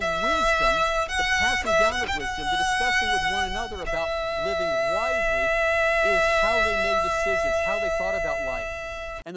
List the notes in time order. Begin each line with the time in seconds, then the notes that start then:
0.00 E5
1.08 F#5
1.65 E5
1.91 F#5
2.07 G5
2.19 F#5
3.85 E5